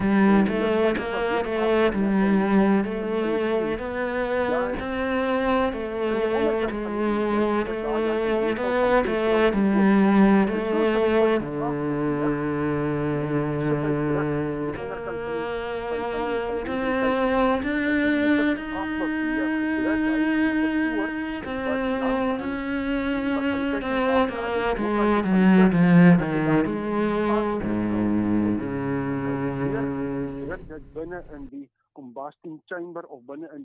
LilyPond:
\new Staff \with { instrumentName = "cello" } { \time 4/4 \tempo 4 = 63 g8 a8 ais8 a8 g4 a4 | b4 c'4 a4 gis4 | a4 b8 a8 g4 a4 | d2.~ d8 ais8~ |
ais4. c'4 d'4 dis'8~ | dis'2~ dis'8 c'4 cis'8~ | cis'4 c'8 ais8 gis8 fis8 f8 dis8 | gis4 gis,4 cis2 | }